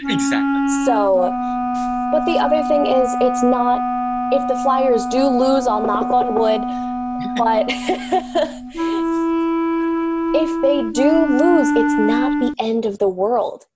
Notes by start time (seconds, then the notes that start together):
0.00 C#4
1.11 B3
8.74 E4
10.92 D4